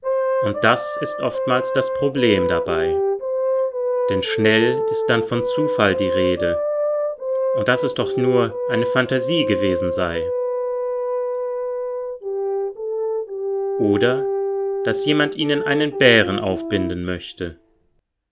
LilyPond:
\new Staff \with { instrumentName = "horn" } { \time 4/4 \tempo 4 = 113 c''4 d''4. c''4. | b'4 g'4 c''4 b'4 | a'2 b'4 c''4 | d''4. c''4 b'8 g'4 |
b'4 c''2 b'4~ | b'2. g'4 | a'4 g'2.~ | g'4 a'4 g'8 f'8 e'4 | }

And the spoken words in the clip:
und das ist oftmals das Problem dabei denn schnell ist dann von Zufall die Rede, und dass es doch nur eine Fantasie gewesen sei. Oder dass jemand ihnen einen Bären aufbinden möchte.